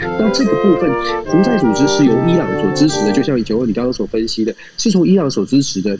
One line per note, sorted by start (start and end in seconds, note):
0.00 0.21 F3
0.00 0.43 C4
0.00 0.21 A4
0.00 0.39 F5
0.21 0.43 G3
0.21 0.42 B4
0.39 0.83 A3
0.39 1.23 F4
0.39 0.85 C5
0.39 0.79 D#5
0.79 1.25 A#3
0.79 1.05 A#4
0.79 1.20 D5
1.06 1.24 A4
1.23 1.43 D#3
1.23 1.64 D#4
1.23 2.47 G4
1.23 1.63 C5
1.43 1.64 F3
1.63 2.05 G3
1.63 2.06 D4
1.63 2.04 A#4
2.05 2.46 C3
2.05 2.46 D#4
2.05 2.87 A4
2.46 2.89 D3
2.46 2.66 D4
2.46 2.88 F#4
2.68 2.87 C4
2.87 3.32 G3
2.87 3.29 A#3
2.87 3.29 D4
2.87 3.28 G4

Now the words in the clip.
那这个部分，胡塞组织是由伊朗所支持的，就像九二你刚刚所分析的，是从伊朗所支持的。